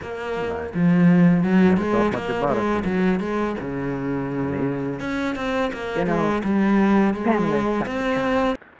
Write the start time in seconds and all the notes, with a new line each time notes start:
0.02 A#3
0.74 F3
1.43 F#3
1.77 G#3
2.14 A#3
2.48 G#3
2.84 F#3
3.20 G#3
3.60 C#3
4.99 C#4
5.35 C4
5.73 A#3
6.06 G#3
6.44 G3
7.14 G#3
7.86 C4